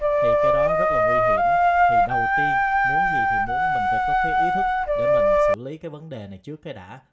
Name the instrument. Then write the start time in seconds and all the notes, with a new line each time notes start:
flute
0.00 D5
0.67 D#5
1.37 F5
2.08 G5
3.46 F#5
4.86 D5